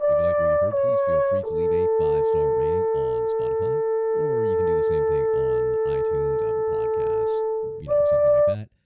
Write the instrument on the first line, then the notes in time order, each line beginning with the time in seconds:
horn
0.00 D5
0.71 C#5
1.43 A4
7.86 D5